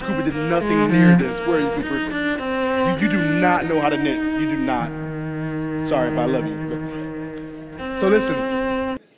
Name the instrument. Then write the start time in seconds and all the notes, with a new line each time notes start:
cello
0.00 C4
0.30 A#3
0.60 G#3
0.89 F3
1.21 A#3
1.81 D#4
2.11 D4
2.38 C4
2.99 D4
3.62 D#4
4.80 D#3
7.78 C4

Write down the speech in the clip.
Cooper did nothing near this. Where are you, Cooper? You, you do not know how to knit. You do not. Sorry, but I love you. But, so listen,